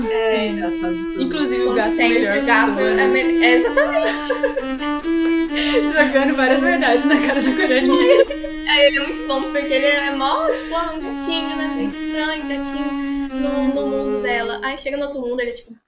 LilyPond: \new Staff \with { instrumentName = "viola" } { \time 4/4 \tempo 4 = 131 a'4 e'2 fis'4 | e'4 cis'4 fis'4 e'4 | d'2 c'8 d'8 e'4 | d'4 c'2 d'4 |
dis'4 f'4 dis'2~ | dis'1 | cis'2 dis'4 cis'4~ | cis'4 c'4 gis2 | }